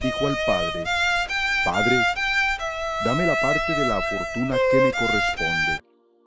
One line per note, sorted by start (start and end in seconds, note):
0.01 0.84 D#5
0.84 1.27 F5
1.28 1.71 G5
1.73 2.15 F5
2.15 2.58 G5
2.59 4.51 E5
4.51 4.93 C5
4.93 5.36 F5
5.36 5.79 G5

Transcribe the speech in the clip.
dijo al padre, Padre, dame la parte de la fortuna que me corresponde.